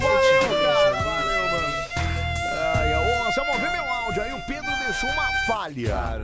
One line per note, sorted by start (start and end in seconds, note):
0.00 0.47 C5
0.49 0.93 D5
0.93 1.87 E5
1.90 4.61 F5
4.61 5.56 G5